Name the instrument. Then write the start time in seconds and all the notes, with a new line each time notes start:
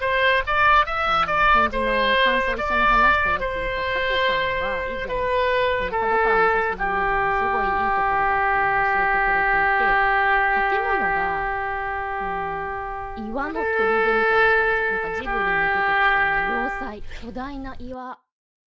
oboe
0.00 C5
0.46 D5
0.85 E5
1.26 D5
1.72 C5
2.57 D5
3.39 C5
5.08 B4
5.91 A4
6.78 G4
13.54 A4
15.25 G4